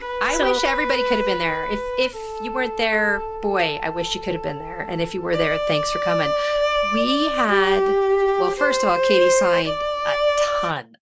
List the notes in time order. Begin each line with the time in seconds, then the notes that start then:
0.00 B4
2.12 A4
5.33 D5
7.49 G4
8.57 C5
9.65 D5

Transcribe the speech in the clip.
I So- wish everybody could have been there. If if you weren't there, boy, I wish you could have been there. And if you were there, thanks for coming. We had well, first of all, Katy signed a ton